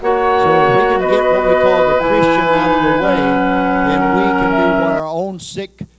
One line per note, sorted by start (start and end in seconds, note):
0.00 1.01 A#3
0.00 1.99 F#4
0.00 1.00 C#5
0.00 0.99 F#5
0.99 2.00 B3
0.99 4.00 B4
0.99 1.99 D#5
1.99 2.99 E3
1.99 2.49 E4
1.99 3.00 G#5
2.49 2.99 D#4
2.99 4.99 F#3
2.99 4.99 C#4
2.99 4.50 F#5
4.00 5.00 A#4
4.50 5.00 E5